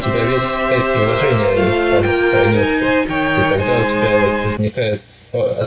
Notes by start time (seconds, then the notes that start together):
0.00 C4 G4 C5 E5
1.03 A#3
1.53 A3 F4 F5
2.02 A#3 A#4 G5
2.54 D#4 G#5
2.79 C5
3.08 D#3 C#5 G5
3.57 G#3 C5 G#5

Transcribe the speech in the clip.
тебя весь стейт приложения там хранился. И тогда у тебя вот возникает